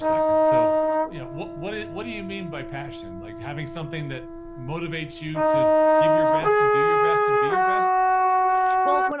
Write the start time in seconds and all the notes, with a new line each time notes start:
0.00 D#4
1.07 E4
5.35 D#4
6.43 G#4
7.50 F#4